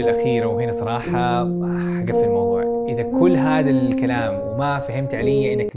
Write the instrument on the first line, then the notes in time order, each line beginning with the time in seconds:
tuba
0.00 A#3
1.05 F3
2.10 A#3
3.11 C4
4.15 C#4
5.19 G#3